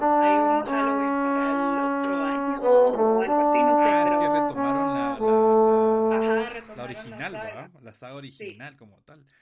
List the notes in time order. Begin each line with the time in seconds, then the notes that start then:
0.00 D4
0.66 C#4
2.61 B3
2.95 A3
3.25 D4
4.53 C#4
5.17 A3